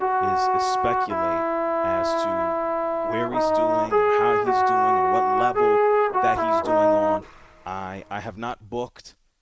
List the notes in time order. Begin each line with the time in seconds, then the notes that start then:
0.00 F#4
1.09 E4
3.33 D#4
3.90 G#4
4.46 F#4
5.55 G#4
6.13 F#4
6.37 E4
6.65 D#4